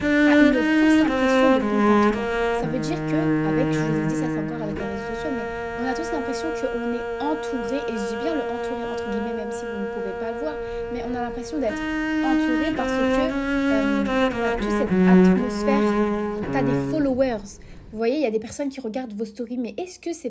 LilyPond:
\new Staff \with { instrumentName = "cello" } { \time 4/4 \tempo 4 = 113 d'4 dis'4 c'4 gis4 | ais4 dis2.~ | dis4 ais2.~ | ais1~ |
ais1~ | ais2 dis'2 | c'4 cis'4. c'8 ais8 gis8 | fis4 gis2 cis4 | }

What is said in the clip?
a une fausse impression de contentement. Ça veut dire que, avec, je vous ai dit ça, c'est encore avec les réseaux sociaux, mais on a tous l'impression qu'on est entouré, et je dis bien le entouré entre guillemets, même si vous ne pouvez pas le voir, mais on a l'impression d'être entouré parce que euh, on a toute cette atmosphère tu as des followers. Vous voyez, il y a des personnes qui regardent vos stories, mais est-ce que ces